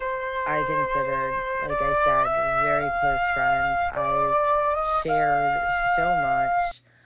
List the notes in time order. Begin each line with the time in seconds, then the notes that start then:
0.00 C5
1.68 D5
2.24 E5
2.80 F5
3.95 D5
4.74 D#5
5.07 F5